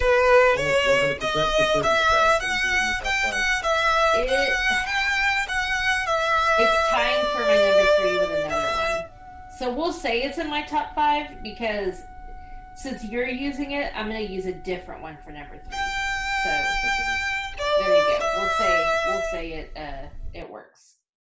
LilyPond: \new Staff \with { instrumentName = "violin" } { \time 4/4 \tempo 4 = 99 b'4 cis''4 dis''4 e''4 | fis''4 g''8 fis''8 e''4 fis''4 | g''4 fis''4 e''4. d''8~ | d''2 e''4 fis''4~ |
fis''1~ | fis''1~ | fis''2 g''2~ | g''4 d''4 e''2 | }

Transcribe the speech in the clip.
almost 100% for certain that that was going to be in your top five. It it's tying for my number three with another one. So we'll say it's in my top five because since you're using it, I'm going to use a different one for number three. So, okay. There you go. We'll say we'll say it uh it works.